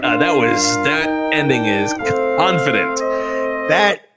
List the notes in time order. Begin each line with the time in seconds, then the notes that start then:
0.00 D4 F4 A#4 F5
0.99 D#4 G5
1.49 D4
1.98 A3 C4 C5 F5
2.99 D#5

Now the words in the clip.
Uh, that was, that ending is confident. That